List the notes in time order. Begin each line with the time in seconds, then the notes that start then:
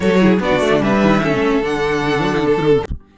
0.00 F#3 F#4 A4 C#5
0.20 E4 G#4
0.40 B3 D4 F#4 D5
0.60 A3
0.79 G3 B4 E5
1.22 A3 C#4 A4
1.61 D3 D4 F#5
2.46 A4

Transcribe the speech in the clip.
cree que si el plan de Donald Trump